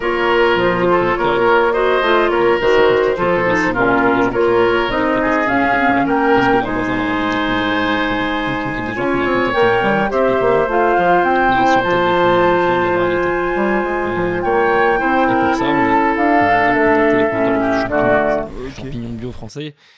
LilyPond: <<
  \new Staff \with { instrumentName = "flute" } { \time 4/4 \tempo 4 = 104 cis''4 c''4 cis''4 dis''4 | cis''8 c''2 ais'4 cis''8~ | cis''8 dis''4 f''4 g''4 gis''8~ | gis''1~ |
gis''8 g''4 e''4 f''4 g''8~ | g''8 a''2 gis''4.~ | gis''4 g''2 a''4 | f''4 e''2 d''4 | }
  \new Staff \with { instrumentName = "oboe" } { \time 4/4 ais'4. a'8 ais'4 c''4 | ais'4. a'4 f'4 ais'8~ | ais'4 gis'4. ais'4 c''8~ | c''2.~ c''8 cis''8~ |
cis''4. c''2~ c''8~ | c''1~ | c''4 cis''4 c''8 ais'8 a'4~ | a'2~ a'8 g'8 fis'4 | }
  \new Staff \with { instrumentName = "clarinet" } { \time 4/4 f'2. fis'8 f'8~ | f'8 fis'4 f'8 dis'8 cis'4 f'8~ | f'8 dis'4 cis'8 c'16 cis'4~ cis'16 dis'8~ | dis'2.~ dis'8 f'8~ |
f'8 ais'4 g'4 f'4. | e'8 f'2.~ f'8~ | f'2 e'2~ | e'8 d'4. cis'4 a4 | }
  \new Staff \with { instrumentName = "bassoon" } { \time 4/4 ais4 f4 ais4. a8 | ais8 dis4 f4 ais,4 ais8~ | ais8 c'4 cis'4 ais4 gis8~ | gis2.~ gis8 cis'8 |
c'8 ais8 g8 c'8 ais8 a8 f8 c'8~ | c'8 f2. g8 | gis8 f8 ais4 c'4 cis'4 | d'4 a4 a,4 d4 | }
>>